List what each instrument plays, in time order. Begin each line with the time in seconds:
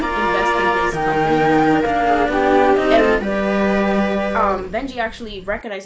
0.00 cello A#3 F4, viola D5, flute A#5
0.91 cello D#3 D#4, viola A#4, flute G5
1.82 cello A#3 D4, flute F5
2.05 viola G#4
2.28 cello B3, viola G4, flute G5
2.75 cello C4 D#4, flute D#5
2.98 cello F4, viola A4
3.20 cello G3 G4, viola B4, flute D5